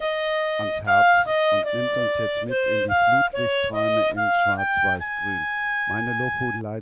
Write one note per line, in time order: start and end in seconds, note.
0.00 0.83 D#5
0.85 1.25 F5
1.25 1.64 D#5
1.64 2.47 D5
2.48 2.88 C5
2.88 3.29 F5
3.32 3.72 C#5
3.72 4.13 D#5
4.15 4.56 F5
4.56 4.98 G5
4.98 6.61 G#5